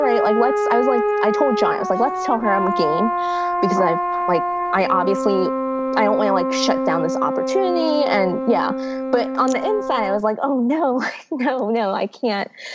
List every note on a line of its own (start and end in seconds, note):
0.00 1.79 G#4
1.79 2.39 F#4
2.40 4.80 F4
4.81 10.21 C4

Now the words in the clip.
right like let's i was like i told john i was like let's tell her i'm game because i've like i obviously I don't want to like shut down this opportunity. And yeah, but on the inside, I was like, oh no, no, no, I can't,